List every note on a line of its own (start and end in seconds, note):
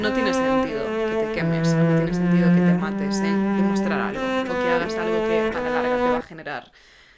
0.02 0.68 C4
0.68 1.37 A3
1.39 2.08 E3
2.09 2.78 F3
2.78 4.14 G3
4.14 4.46 C4
4.46 4.80 B3
4.84 5.53 A3
5.53 6.21 B3